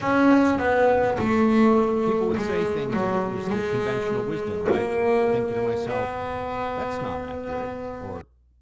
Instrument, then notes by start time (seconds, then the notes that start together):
double bass
0.00 C#4
0.58 B3
1.18 A3
2.36 G#3
2.93 F#3
3.50 G#3
4.71 A#3
5.88 B3